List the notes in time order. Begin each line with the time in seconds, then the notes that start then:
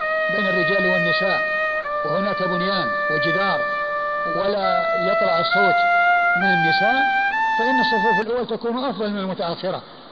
0.00 D#5
1.83 D5
4.62 E5
5.50 F5
6.40 G5
7.31 A5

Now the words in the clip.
بين الرجال والنساء وهناك بنيان وجدار ولا يطلع الصوت من النساء فإن الصفوف الأول تكون أفضل من المتأخرة